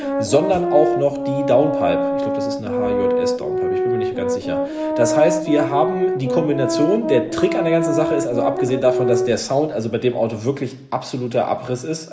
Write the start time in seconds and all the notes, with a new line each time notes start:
0.00 C#4
0.29 D#4
0.53 F4
1.08 C#4
2.64 B3
3.40 F#4
4.14 B3
4.42 C#4
4.66 D#4
5.44 E4
5.69 F#4
6.23 B3
6.48 E4
7.00 D#4
7.28 E4
8.30 C#4
8.54 F#4
8.68 C#4
8.82 F#4